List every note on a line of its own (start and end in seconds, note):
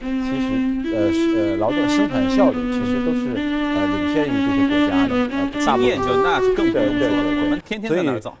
0.01 0.84 C4
0.84 1.67 E4
1.68 2.09 D4
2.09 2.51 C4
2.52 3.35 B3
3.35 4.28 D4
4.28 4.69 C#4
4.69 4.90 D4
4.90 5.08 C#4
5.08 5.29 B3
5.29 5.50 C#4
5.53 5.72 D4
5.72 5.92 F#4
5.97 6.34 G4
6.34 6.55 F#4
6.57 6.75 E4
6.75 7.59 D4